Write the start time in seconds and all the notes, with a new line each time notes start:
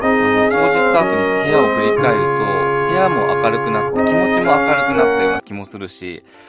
0.00 C4 D#4 G#4 D#5
0.50 C#4 F5
0.73 C4
0.98 F#3 C#4 A#4 D#5
1.48 G#3 C4 G#4
1.95 C#3 F4 C#5
3.93 C4 D#4 D#5
4.42 C#4 F5
4.90 A#3 A#4 F#5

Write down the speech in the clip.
あの、掃除した後に部屋を振り返ると、部屋も明るくなって気持ちも明るくなったような気もするし、